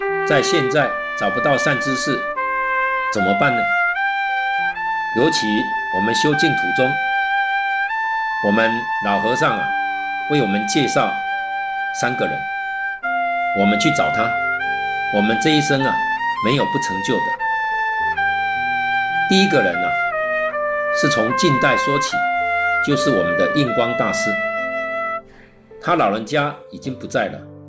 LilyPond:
\new Staff \with { instrumentName = "trumpet" } { \time 4/4 \tempo 4 = 76 g'4 d''2 c''4 | f''4 g''4 a''2 | g''2 a''2 | g''1~ |
g''8 f''2 g''4. | a''8 ais''16 c'''16 ais''4 a''4 g''4~ | g''4 f''8 dis''8 d''4 c''4 | f''4 d''4 e''2 | }